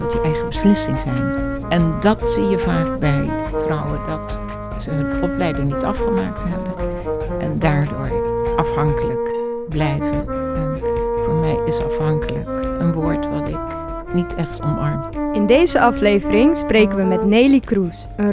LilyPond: \new Staff \with { instrumentName = "bassoon" } { \time 4/4 \tempo 4 = 111 ais4 dis'4 cis'4 gis4 | ais4 c'8 cis'8 dis'8 dis8 gis4~ | gis4 cis'4. c'8 ais8 gis8 | fis8 f8 dis8 f8 fis8 gis8 ais4~ |
ais2 dis'8 d'8 c'4 | ais2. c'4 | d'4 e'4 f'4 e'4 | d'4 cis'4 d'4 g8 a8 | }